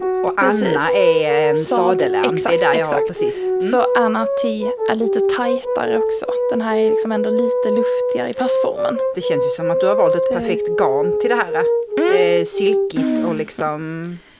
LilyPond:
\new Staff \with { instrumentName = "horn" } { \time 4/4 \tempo 4 = 144 fis'4 gis'8 ais'8 b'4 ais'4 | fis'2 b'4 a'8 gis'8 | fis'4 b'4 cis''4 b'8 a'8 | g'4 c''8 b'8 a'4 b'4 |
a'4 b'2. | c''4 d''8 c''8 b'4 c''4~ | c''4 gis'2~ gis'8 ais'8~ | ais'8 gis'4. g'4 dis'4 | }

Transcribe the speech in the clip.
och precis. Anna är um, sadelärm. Exakt, det är där jag har precis. Mm. Så Anna T är lite tajtare också. Den här är liksom ändå lite luftigare i passformen. Det känns ju som att du har valt ett det... perfekt garn till det här mm. eh, silkigt och liksom...